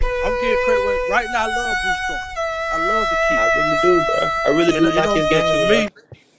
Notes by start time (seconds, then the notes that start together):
0.02 B4
1.20 F#5
2.35 E5
4.68 D#5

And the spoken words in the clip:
I'm giving credit where right now. I love Bruce Thorne. I love the kid. I really do, bro. I really And do like his game. to bro. me,